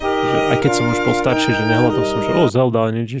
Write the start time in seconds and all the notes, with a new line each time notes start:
0.00 D#4 G4 A#4 D#5
0.62 D4 F4 F5
1.26 D#4 G5
1.89 G3 D#5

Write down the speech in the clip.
Že aj keď som už bol starší, že nehľadal som, že o, Zelda, ale nič,